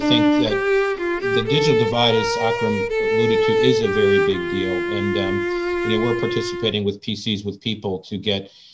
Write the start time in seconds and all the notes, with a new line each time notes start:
0.00 D4
0.49 G4
0.98 F4
1.21 G4
1.45 A4
1.93 A#4
2.89 A4
3.82 G4
4.32 F4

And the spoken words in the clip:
think that the digital divide, as Akram alluded to, is a very big deal. And um, you know, we're participating with PCs with people to get